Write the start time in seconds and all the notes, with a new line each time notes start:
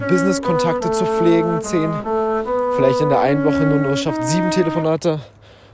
0.00 C#4
0.43 B3
0.80 A3
1.63 G#3
2.03 A3
2.44 B3
3.24 C#4
4.05 D#4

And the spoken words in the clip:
Business-Kontakte zu pflegen, zehn, vielleicht in der einen Woche nur nur schafft sieben Telefonate